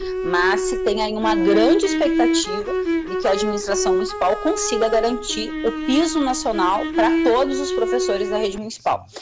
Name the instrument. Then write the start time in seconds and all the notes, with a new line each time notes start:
viola
0.00 F#4
1.22 E4
1.83 D#4
2.02 E4
2.44 G#4
2.66 F#4
2.85 E4
3.07 F#4
3.23 G#4
3.69 F#4
4.08 G#4
5.29 D#4
6.52 E4
6.75 D#4
6.93 E4
7.33 F#4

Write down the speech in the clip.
mas se tem aí uma grande expectativa de que a administração municipal consiga garantir o piso nacional para todos os professores da rede municipal.